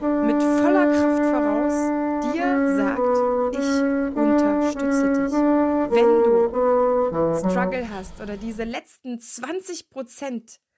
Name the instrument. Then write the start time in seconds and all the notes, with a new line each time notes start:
bassoon
0.00 D4
2.37 C#4
2.94 B3
3.51 C#4
4.14 D4
4.74 C#4
5.30 D4
5.89 A#3
6.52 B3
7.11 E3
7.42 F#3